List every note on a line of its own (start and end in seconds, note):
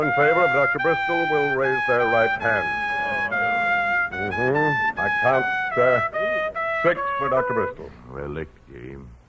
0.00 0.78 F5
0.78 1.58 G5
1.62 1.99 G#5
1.99 2.39 G5
2.39 3.30 G#5
3.30 4.11 F5
4.11 4.30 F#5
4.30 4.50 G#5
4.53 4.94 A5
4.95 5.32 G#5
5.32 5.71 F#5
5.71 6.11 E5
6.12 6.52 D#5
6.54 6.94 E5
6.95 7.35 C#5
7.35 7.76 B4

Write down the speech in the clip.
in favor of Dr. Bristol will raise their right hands. Mm-hmm. I count uh, six for Dr. Bristol. Well, look, James.